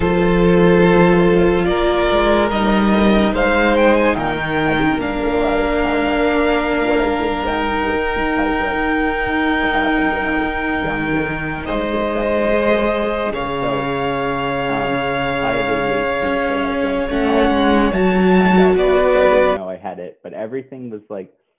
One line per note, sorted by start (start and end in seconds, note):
0.00 1.66 F3
0.00 2.51 F4
0.00 1.65 A4
0.00 1.65 C5
1.65 2.07 A#3
1.65 3.33 A#4
1.65 2.48 D5
2.11 2.51 G#3
2.51 3.33 G3
2.51 4.99 D#4
2.51 3.34 D#5
3.33 4.16 G#3
3.33 4.16 C5
3.33 3.76 F5
3.76 3.94 G5
3.94 4.15 G#5
4.16 4.98 D#3
4.16 11.66 A#4
4.16 5.00 G5
4.98 7.48 A#3
4.98 7.49 D4
4.98 7.45 F5
7.45 10.82 D#4
7.45 11.62 G5
7.51 12.50 D#4
10.84 11.66 D#3
11.65 13.30 G#3
11.65 13.32 C5
11.65 13.32 D#5
12.50 17.08 G#4
13.30 16.22 C#3
13.30 18.75 C#5
13.30 17.09 F5
16.24 17.07 C#4
17.08 17.49 A3
17.08 17.92 C#4
17.08 17.92 F#5
17.49 17.91 G#3
17.92 18.75 F#3
17.92 19.57 F#4
17.92 18.75 A5
18.75 19.57 B3
18.75 19.57 B4
18.75 19.57 D5